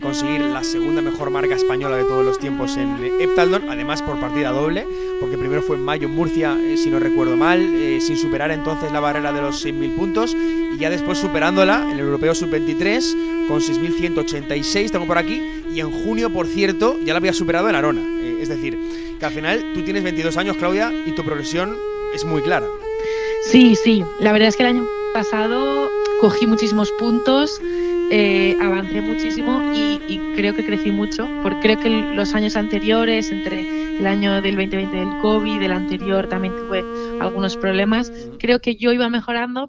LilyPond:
\new Staff \with { instrumentName = "viola" } { \time 4/4 \tempo 4 = 50 d'8 e'8 fis'8 g'8 cis'8 fis'8 d'4 | fis'4 e'2 d'4 | e'4 d'4 e'2 | dis'4 e'2. |
dis'2 gis'4 a'4 | gis'2. f'4 | dis'8 d'8 dis'4 d'4 dis'4~ | dis'4 d'4 ais2 | }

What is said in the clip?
conseguir la segunda mejor marca española de todos los tiempos en Eptaldon, además por partida doble, porque primero fue en mayo en Murcia, eh, si no recuerdo mal, eh, sin superar entonces la barrera de los 6.000 puntos, y ya después superándola en el Europeo Sub-23 con 6.186, tengo por aquí, y en junio, por cierto, ya la había superado en Arona. es decir, que al final tú tienes 22 años, Claudia, y tu progresión es muy clara. Sí, sí. La verdad es que el año pasado cogí muchísimos puntos. eh, avancé muchísimo y, creo que crecí mucho, porque creo que los años anteriores, entre el año del 2020 del COVID, del anterior también tuve algunos problemas, creo que yo iba mejorando,